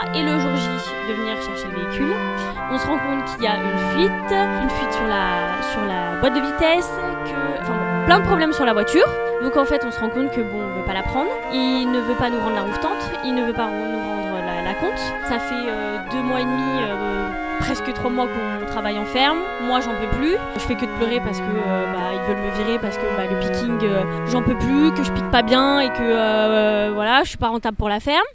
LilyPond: <<
  \new Staff \with { instrumentName = "trumpet" } { \time 4/4 \tempo 4 = 71 f''4 e''4 d''4 c''4 | d''4 b'8 c''8 d''4 a'4 | ais'4 c''4 d''4 ais'4 | f''2 ais''4 gis''4 |
g''4 gis''4 f''8 fis''8 gis''4 | fis''8 f''8 fis''4 f''2 | fis''4. e''8 dis''4 e''8 dis''8 | cis''2 b'2 | }
  \new Staff \with { instrumentName = "oboe" } { \time 4/4 c''2 b'4 g'4 | a'4 g'2 fis'4 | f'1~ | f'4 ais'2.~ |
ais'4 gis'2 cis''8 c''8 | ais'8 cis''4 c''8 cis''2~ | cis''4 b'8 ais'8 b'2~ | b'4 ais'4 fis'2 | }
  \new Staff \with { instrumentName = "trombone" } { \time 4/4 a'4 g'4. f'8 e'4 | d'1~ | d'4 a4 ais2~ | ais8 c'8 d'8 dis'8 f'8 dis'8 f'8 d'8 |
dis'2 cis'8 dis'8 f'4 | fis'4 gis'2. | cis'4 fis'2 b4 | gis'4 fis'8 e'8 dis'2 | }
  \new Staff \with { instrumentName = "cello" } { \time 4/4 f4 c'4 g4 c4 | fis4 g8 a8 ais8 c'8 d'4 | d4 f4 ais2 | ais,4 ais8 c'8 d'8 c'8 d'8 ais8 |
dis'4 c'4 cis'4 cis4 | dis'4 gis4 cis'4 b4 | ais8 gis8 fis4 b8 ais8 gis8 fis8 | e4 fis4 b,2 | }
>>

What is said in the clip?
Et le jour J de venir chercher le véhicule, on se rend compte qu'il y a une fuite, une fuite sur la, sur la boîte de vitesse, que, enfin bon, plein de problèmes sur la voiture. Donc en fait, on se rend compte que bon, on veut pas la prendre. Il ne veut pas nous rendre la tente il ne veut pas nous rendre la, la compte. Ça fait euh, deux mois et demi. Euh, presque trois mois qu'on travaille en ferme. Moi, j'en peux plus. Je fais que de pleurer parce que euh, bah ils veulent me virer parce que bah le picking, euh, j'en peux plus, que je pique pas bien et que euh, voilà, je suis pas rentable pour la ferme.